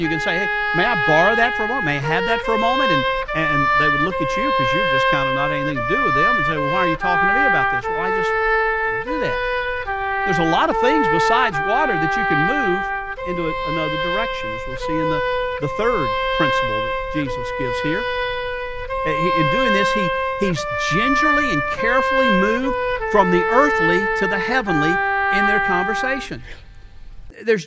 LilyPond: \new Staff \with { instrumentName = "oboe" } { \time 4/4 \tempo 4 = 73 gis'2~ gis'8 ais'8 c''4 | d''4 c''2 d''4 | c''8 g'4 a'4. b'4 | g'4 a'4 g'2 |
c''2 b'4 c''4~ | c''4 b'2 c''4~ | c''4 d''4. c''4 b'8 | a'2 g'2 | }